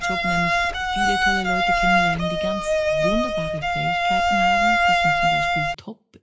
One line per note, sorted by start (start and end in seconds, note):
0.00 0.71 F5
0.74 1.44 F#5
1.44 2.15 F5
2.19 3.61 D#5
3.61 5.74 F5